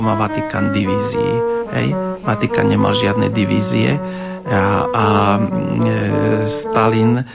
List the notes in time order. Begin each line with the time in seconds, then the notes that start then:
0.01 E4
0.27 D#4
0.52 C#4
0.84 B3
1.12 A#3
1.65 G#3
1.89 F#3
2.22 G#3
2.48 A#3
2.75 B3
3.31 F#3
4.44 B3
4.95 A3
5.22 G3
5.49 F#3
5.76 E3
6.07 D3
6.62 A3